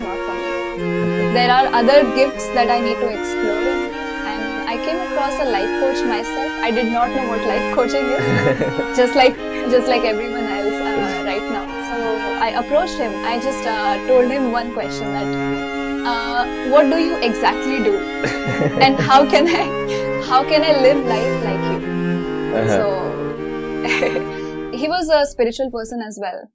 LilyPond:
<<
  \new Staff \with { instrumentName = "violin" } { \time 4/4 \tempo 4 = 77 cis''4 c''4 dis''2 | f''4 g''4 gis''2 | g''4 gis''4 f''4 fis''4 | dis''4 f''2 g''4 |
gis''2. f''4~ | f''8 fis''8 gis''4. fis''8 f''4 | dis''4 cis''8 c''8 ais'4 c''8 ais'8 | gis'2 g'2 | }
  \new Staff \with { instrumentName = "violin" } { \time 4/4 ais'4 gis'4 g'4 c''4 | ais'2 c''4 ais'4~ | ais'4 c''4 gis'4 ais'4 | gis'2. ais'4 |
c''2. gis'4~ | gis'1~ | gis'2 g'2 | f'2 dis'2 | }
  \new Staff \with { instrumentName = "viola" } { \time 4/4 f'2 dis'4 gis'4 | f'4 dis'2 f'4 | dis'2 cis'2 | dis'4 cis'2. |
dis'2. cis'4~ | cis'4 dis'8 cis'8 dis'4. cis'8~ | cis'8 c'8 gis4 dis'8 cis'8 c'4~ | c'4 ais2. | }
  \new Staff \with { instrumentName = "cello" } { \time 4/4 ais4 f4 c'4 gis4 | d'4 cis'4 c'4 d'4 | dis'4 gis4 cis'8 b8 ais4 | c'4 cis'2 ais4 |
gis2. cis4 | cis'4 c'2 cis'4 | gis4 cis4 dis4 e4 | f8 dis8 d4 dis2 | }
>>